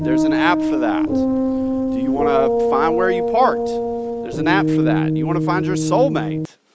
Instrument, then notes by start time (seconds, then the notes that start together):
tuba
0.00 D#4
1.09 C4
2.18 A#3
4.32 D#3